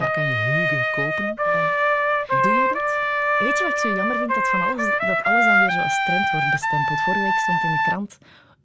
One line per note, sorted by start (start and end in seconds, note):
0.00 1.36 D#5
1.37 2.28 D5
2.29 2.74 C5
2.74 4.29 D5
4.29 4.74 C5
4.77 4.99 D5
4.99 5.22 E5
5.24 5.68 F5
5.68 6.59 G5
6.61 7.96 A5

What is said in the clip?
Daar kan je hygge kopen. Doe jij dat? Weet je wat ik zo jammer vind? Dat, van alles, dat alles dan weer zo als trend wordt bestempeld. Vorige week stond in de krant...